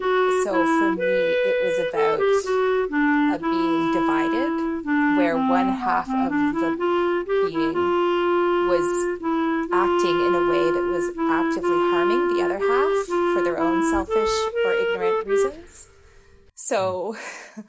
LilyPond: \new Staff \with { instrumentName = "clarinet" } { \time 4/4 \tempo 4 = 124 fis'4 e'4 b'2 | a'8 g'8 fis'4 d'4 e'4~ | e'2 d'4 c'4 | b8 c'8 d'8 e'8 f'4 g'8 e'8 |
f'2. e'4 | f'2. e'4 | f'2 g'4 f'4 | e'4 a'4 ais'4 a'8 g'8 | }